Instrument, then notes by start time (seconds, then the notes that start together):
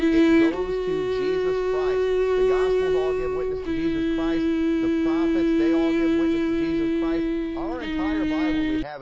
viola
0.00 E4
0.53 F#4
3.65 E4
7.80 D#4